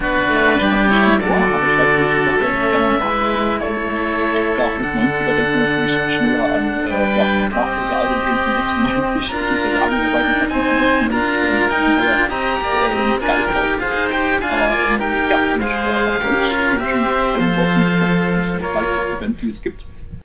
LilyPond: <<
  \new Staff \with { instrumentName = "oboe" } { \time 4/4 \tempo 4 = 100 b'4. cis''8 d''2 | e''2 cis''2 | fis''2.~ fis''8 g''8~ | g''8 dis''2. ais''8~ |
ais''8 g''4 gis''4 ais''4 g''8~ | g''8 ais''4. gis''8 g''8 f''8 g''8 | gis''4 g''4 f''2 | e''4 f''2 cis''4 | }
  \new Staff \with { instrumentName = "oboe" } { \time 4/4 fis'4 g'4 a'2~ | a'4 b'4 a'2~ | a'2.~ a'8 b'8~ | b'8 g'2. ais'8~ |
ais'4. c''4 ais'4.~ | ais'8 dis''8 d''8 dis''8 ais'4 c''4 | f''8 d''8 ais'4 c''4 ais'4 | c''2. ais'4 | }
  \new Staff \with { instrumentName = "cello" } { \time 4/4 d'4. e'8 fis'2 | cis'4 e'2. | d'1~ | d'8 c'2. f'8~ |
f'8 dis'2 f'4 dis'8 | f'8 g'4. f'8 g'8 gis'8 g'8 | f'4 g'4 gis'4 g'8 f'8 | g'4 a'2 f'4 | }
  \new Staff \with { instrumentName = "cello" } { \time 4/4 b8 a8 g4 fis8 d4. | a4 gis4 a2 | d2.~ d8 g8~ | g8 c'2. d'8~ |
d'8 dis'8 d'8 c'4 d'4 dis'8 | d'8 c'8 ais8 c'8 d'8 dis'8 f'16 dis'8. | d'8 ais8 dis'4 gis4 cis'4 | c'4 f2 ais4 | }
>>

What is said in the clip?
Diesen Song habe ich gerade nicht im Ohr, aber ich weiß, dass ich die Platte gerne mag, auf jeden Fall. Und klar, mit 90er denkt man natürlich schneller an, äh, ja, als Nachfolgealbum eben von 96, beziehungsweise eine der beiden Platten von 96, wo dann halt eben Higher äh, the Sky drauf ist. Aber ähm, ja, und äh, aber Rage eben schon eingeworfen, ja, eigentlich so die fleißigste Band, die es gibt